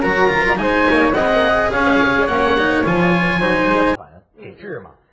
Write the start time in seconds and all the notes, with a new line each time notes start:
0.00 F#3 F#4 A#4 A#5
0.28 F4
0.56 G#3 D#4 C5 G#5
0.90 A#3 C#5
1.12 C4 G#4 D#5 F#5
1.71 C#4 C#5 F5
2.26 A#3 C#4 F#5
2.57 D#4
2.84 F3 F4 G#5
3.39 F#3 D#4 C5
3.67 G#3